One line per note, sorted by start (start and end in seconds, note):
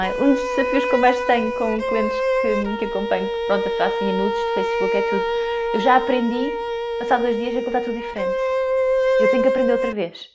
0.02 1.78 B4
1.78 2.64 C5
2.64 8.15 A#4
8.17 9.93 C5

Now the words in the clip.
é? Um dos desafios que eu mais tenho com clientes que, que acompanho, que pronto, fazem anúncios de Facebook, é tudo. Eu já aprendi, passado dois dias, aquilo está tudo diferente. Eu tenho que aprender outra vez.